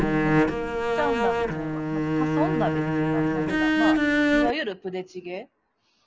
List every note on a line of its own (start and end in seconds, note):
0.00 0.48 D#3
0.48 1.48 A#3
1.49 3.49 D#3
3.49 3.96 D#4
3.96 4.46 D4